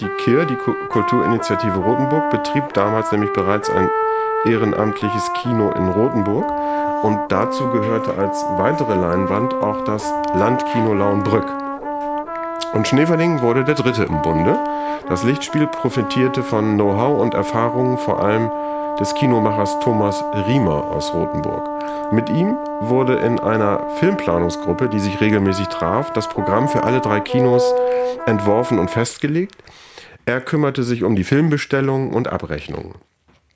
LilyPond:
\new Staff \with { instrumentName = "trombone" } { \time 4/4 \tempo 4 = 66 g'4 f'8 e'8 d'4 e'8 g'8 | a'4 g'8 f'8 e'4 d'4 | c'4 d'4 c'4 d'4 | cis'4 d'8 e'2 d'8~ |
d'8 cis'8 e'8 cis'4 d'4.~ | d'1~ | d'1 | e'4 d'4 b4 e'4 | }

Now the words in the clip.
Die KIR, die Ku- Kulturinitiative Rothenburg, betrieb damals nämlich bereits ein ehrenamtliches Kino in Rothenburg und dazu gehörte als weitere Leinwand auch das Landkino Lauenbrück. Und Schneeverding wurde der dritte im Bunde. Das Lichtspiel profitierte von Know-how und Erfahrungen vor allem des Kinomachers Thomas Riemer aus Rothenburg. Mit ihm wurde in einer Filmplanungsgruppe, die sich regelmäßig traf, das Programm für alle drei Kinos entworfen und festgelegt. Er kümmerte sich um die Filmbestellungen und Abrechnungen.